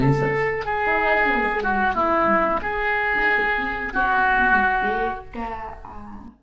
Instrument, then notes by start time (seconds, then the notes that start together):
oboe
0.00 A4
0.65 G#4
1.63 F#4
1.94 E4
2.62 G#4
3.93 F#4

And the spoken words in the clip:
esas? Todas las de origen animal. Mantequilla, manteca, ah,